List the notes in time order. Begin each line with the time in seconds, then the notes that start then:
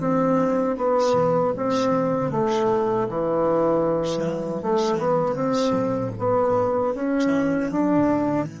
0.00 C4
0.77 B3
1.56 C4
2.31 A3
3.08 E3
4.62 A3
4.98 B3
5.35 C4
6.18 B3
6.94 C#4
7.71 D4